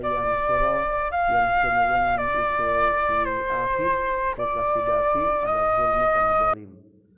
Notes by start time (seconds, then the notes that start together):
0.02 D5
1.11 F5
2.17 D5
3.25 C5
4.37 D5
5.45 D#5